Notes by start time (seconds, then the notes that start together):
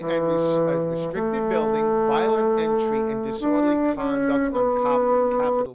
0.00 E3
1.14 A3
3.40 D4
3.96 C#4
4.51 B3